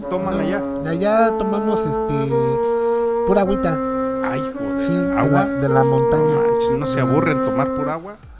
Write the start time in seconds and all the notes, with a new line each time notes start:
0.00 C#3
1.13 A3
2.28 A#3
3.44 C4
4.53 C#4
5.67 A#3
6.78 C4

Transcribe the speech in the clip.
toman no. allá? Allá tomamos este pura agüita. Ay, hijo de Sí, la de la, agua. de la No montaña. manches, ¿no se De la- aburren tomar pura agua?